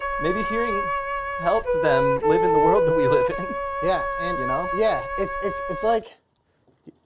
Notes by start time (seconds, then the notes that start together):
0.00 C#5
1.64 B4
2.21 A4
2.74 B4
3.29 C#5